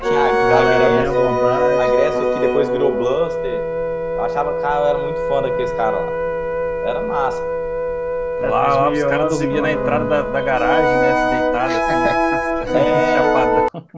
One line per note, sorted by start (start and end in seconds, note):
0.00 1.08 A#3
0.00 3.16 F#4
0.00 1.05 C#5
0.00 1.07 F#5
1.07 2.11 B3
1.07 13.17 B4
1.07 2.65 D#5
2.11 3.16 B2
2.65 10.55 E5
3.16 9.48 E3
3.16 10.51 G#4
9.50 10.55 G#3
10.51 11.57 D#4
10.51 11.59 F#5
10.59 11.62 B3
11.57 12.62 E4
11.57 12.66 E4
11.57 12.64 G#5
12.66 13.68 B3
12.66 13.68 D#4
12.66 13.68 F#5
13.21 13.68 A4